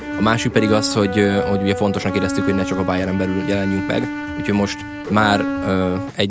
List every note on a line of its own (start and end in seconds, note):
0.00 0.51 D4
0.51 1.00 C#4
1.00 2.02 B3
2.02 3.03 C#4
3.04 5.08 D4
5.10 6.10 C#4